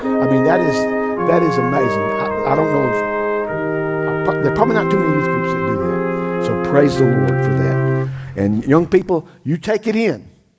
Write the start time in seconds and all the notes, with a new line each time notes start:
0.00 C4 D#4 G#4 D#5
1.16 F3 F4 C#5
1.72 G3 D#4 A#4
2.31 G#3 C5
2.89 G#4
3.47 D#3 G4 A#4
4.61 E3 C4 C5
5.77 F3 G#4
6.35 F4
6.92 C3 G4
7.50 E4